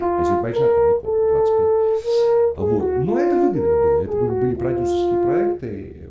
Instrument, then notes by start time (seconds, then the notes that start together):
horn
0.00 F4
0.52 A#4
1.04 A4
2.04 A#4
2.58 G#4
2.80 F#4
3.05 F4
3.54 A#4
4.07 G#4
4.29 F#4
4.57 F4